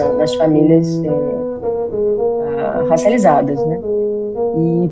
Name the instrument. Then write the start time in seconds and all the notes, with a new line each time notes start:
tuba
0.00 B3
0.53 E3
1.06 B3
1.62 A#3
1.91 G#3
2.17 A#3
2.74 B3
3.55 A#3
3.82 G#3
4.35 A#3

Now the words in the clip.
nas famílias é, racializadas, né. E,